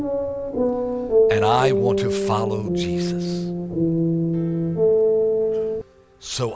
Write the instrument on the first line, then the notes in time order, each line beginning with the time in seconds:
tuba
0.00 C#4
0.56 B3
1.09 A3
1.59 G3
2.65 F3
3.72 E3
4.75 A3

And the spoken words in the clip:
And I want to follow Jesus. So